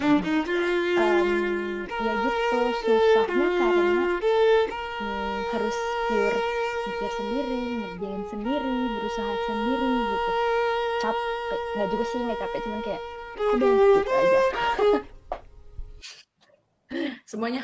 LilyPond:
\new Staff \with { instrumentName = "violin" } { \time 4/4 \tempo 4 = 128 d'8 dis'8 f'2. | ais'2 a'4 f'4~ | f'4 a'4 ais'2~ | ais'1~ |
ais'4 gis'4 ais'2~ | ais'1~ | ais'1~ | ais'8 gis'8 g'4 c''4 ais'8 gis'8 | }